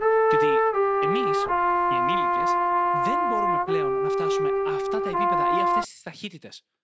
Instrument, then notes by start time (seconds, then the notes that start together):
trombone
0.00 A4
0.73 G4
1.48 F4
3.67 G4
5.13 F4